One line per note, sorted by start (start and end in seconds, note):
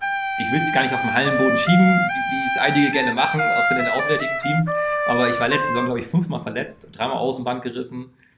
0.00 1.24 G5
1.24 1.66 D5
1.66 2.09 F5
2.09 2.93 G5
2.93 3.14 A5
3.17 3.38 G5
3.38 3.78 F5
3.78 3.98 E5
3.98 4.19 D5
4.19 4.41 E5
4.42 4.63 F5
4.66 5.50 D5
5.50 5.92 C5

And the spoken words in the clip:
Ich will es gar nicht auf den Hallenboden schieben, wie, wie es einige gerne machen, aus den auswärtigen Teams. Aber ich war letzte Saison, glaube ich, fünfmal verletzt, dreimal Außenband gerissen,